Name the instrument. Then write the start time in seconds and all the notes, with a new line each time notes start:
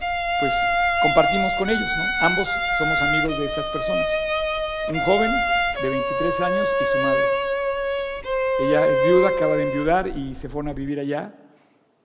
violin
0.00 F5
1.64 F#5
2.45 F5
3.28 D#5
4.94 F5
5.75 C#5
8.24 C5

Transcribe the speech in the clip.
pues compartimos con ellos, ¿no? Ambos somos amigos de estas personas. Un joven de 23 años y su madre. Ella es viuda, acaba de enviudar y se fueron a vivir allá.